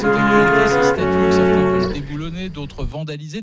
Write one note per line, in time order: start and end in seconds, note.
0.00 0.95 C#3
0.00 0.48 G#3
0.00 0.97 F4
0.00 0.96 G#4
0.48 0.71 A3
0.71 0.94 B3
0.94 1.91 F#2
0.94 1.90 A3
0.94 1.92 C#4
0.94 1.91 F#4